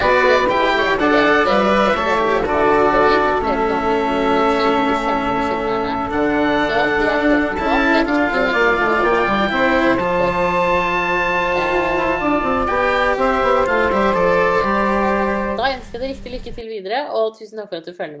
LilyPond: <<
  \new Staff \with { instrumentName = "oboe" } { \time 4/4 \tempo 4 = 123 d''4 g''4 fis''4 e''4~ | e''4 d''2 e''4~ | e''1~ | e''8 fis''2. a''8~ |
a''8 f''2 g''4.~ | g''8 a''2.~ a''8~ | a''2 g''4 e''4 | f''8 e''8 d''2. | }
  \new Staff \with { instrumentName = "saxophone" } { \time 4/4 b'4. cis''8 d''2 | cis''4 a'2.~ | a'1~ | a'1~ |
a'4. d''2 c''8~ | c''1~ | c''4 d''2 c''4~ | c''1 | }
  \new Staff \with { instrumentName = "cello" } { \time 4/4 fis'4 g'4 a'4 b'4 | a'8 g'8 fis'2 cis'4~ | cis'1~ | cis'8 d'2. e'8~ |
e'8 f'2. e'8~ | e'8 f'2.~ f'8~ | f'2 g'2 | f'8 g'8 a'4 g'2 | }
  \new Staff \with { instrumentName = "bassoon" } { \time 4/4 b4 e'4 d'4 g4 | a4 d2 a4~ | a1~ | a8 d2 d'4 cis'8~ |
cis'8 d'8 c'8 ais8 a8 ais8 g8 c'8~ | c'8 f2.~ f8 | f'8 e'8 d'8 c'8 b4 c'8 b8 | a8 g8 f4 g2 | }
>>